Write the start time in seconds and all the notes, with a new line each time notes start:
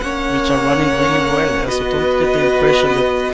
0.00 A#3 C#4 C#5 F#5
1.65 B3 F#4 B4 D#5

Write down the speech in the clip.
which are running really well yeah so don't get the impression that